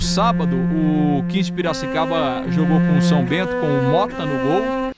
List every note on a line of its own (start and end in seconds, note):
0.01 1.64 F3
1.64 2.45 C4
2.45 3.27 F3
3.28 4.10 B3
4.11 4.92 C4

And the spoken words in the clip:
sábado, o 15 Piracicaba jogou com o São Bento com o Mota no gol,